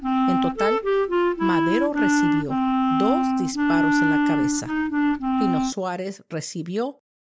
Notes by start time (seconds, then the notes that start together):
0.00 C4
0.55 A4
0.83 G4
1.08 F4
1.35 E4
1.90 D4
2.46 C4
3.53 D4
4.63 D#4
4.89 D4
5.18 C4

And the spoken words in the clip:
En total, Madero recibió dos disparos en la cabeza. Pino Suárez recibió